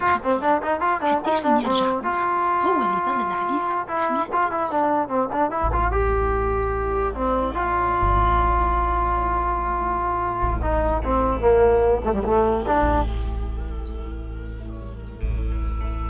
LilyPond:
\new Staff \with { instrumentName = "trombone" } { \time 4/4 \tempo 4 = 147 f'8 c'8 d'8 dis'8 f'8 d'8 dis'8 d'8 | c'4 f'2.~ | f'4. e'4 f'8 e'8 d'8~ | d'8 c'8 d'8 e'8 f'8 g'4.~ |
g'4. c'4 f'4.~ | f'1~ | f'2 dis'4 c'4 | ais4. a16 g16 a4 d'4 | }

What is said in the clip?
تخبيها. حتىش لين يرجع أبوها؟ هو اللي يظلل عليها يحميها من يد